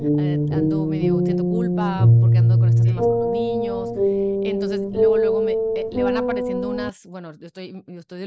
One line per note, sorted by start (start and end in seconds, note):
0.00 0.49 D3
0.52 0.99 D#3
0.99 1.98 F3
1.98 2.96 A#2
2.98 3.95 A#3
3.95 4.93 G3
4.94 5.92 A3
5.94 6.89 B3